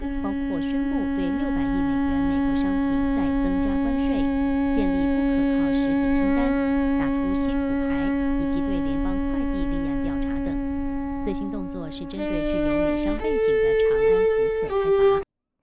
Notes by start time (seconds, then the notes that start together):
0.00 C#4
12.16 D4
13.20 A4
14.69 G4